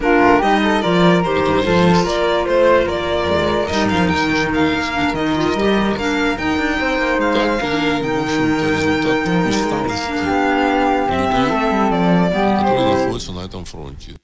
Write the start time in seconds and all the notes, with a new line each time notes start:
0.00 A#3 D4 F4 A#4
0.21 A3
0.38 G3 D#4 G4 D#5
0.63 A4
0.81 F3 F4 A#4 D5
1.23 D#3 G4 C5
1.62 F3 F4 A4
2.04 A#3 A#4 D5
2.45 A3 C5
2.85 A#3 A#4 D5
3.28 G#3
3.67 G3 D#4 D#5
3.89 F3 F5
4.08 D#3 G5
4.53 F5
4.73 A#3
4.93 D4
5.13 D#3 D#4 D#5
5.36 F4
5.54 G3 G4
5.96 A#3 D4 F5
6.36 D#4 G5
6.58 D4
6.80 C4 C5
6.98 A#3
7.18 G#3 F5
7.58 A#3 D4 A#4
7.99 D#3 D#4 G5
9.25 F3
9.45 G3
9.63 G#3
9.87 A#3 F5
10.07 D4
10.14 G#4
10.25 B3 G4
11.08 C4 E5
11.32 B3
11.48 A3 A4
11.70 G3
11.90 F3 D5
12.29 G3 B3 G4
12.62 C5
12.71 C3 E4